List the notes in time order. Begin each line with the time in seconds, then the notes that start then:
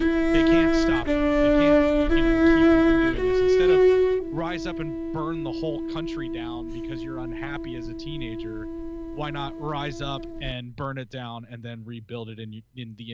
0.00 E4
1.06 D4
2.09 E4
3.17 F#4
4.19 E4